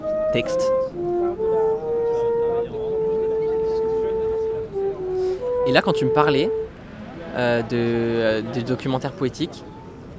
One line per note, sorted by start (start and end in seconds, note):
0.00 0.45 D#5
0.45 0.90 C5
0.93 1.35 F4
1.35 1.79 A4
1.79 2.69 A#4
2.70 4.71 A4
4.71 4.94 G4
4.95 5.38 F#4
5.38 5.81 B4
5.81 6.71 A4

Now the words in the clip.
texte et là quand tu me parlais euh, de, des documentaires poétiques